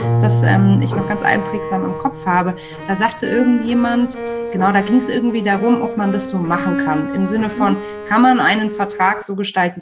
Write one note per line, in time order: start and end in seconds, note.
0.00 0.92 A#2
0.95 2.77 D#3
2.77 3.22 D#4
3.22 3.68 D4
3.70 4.13 C4
4.13 4.59 A#3
4.62 5.54 G#3
5.55 5.99 A#3
5.99 6.45 C4
6.46 7.38 C#4
7.39 9.22 G#3